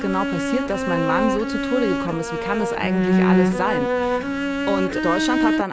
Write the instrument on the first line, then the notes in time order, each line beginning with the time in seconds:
cello
0.00 C#4
0.70 C4
1.40 C#4
2.09 A#3
2.82 F#3
3.51 B3
4.21 C#4
4.92 D#4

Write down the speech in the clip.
genau passiert, dass mein Mann so zu Tode gekommen ist. Wie kann das eigentlich alles sein? Und Deutschland hat dann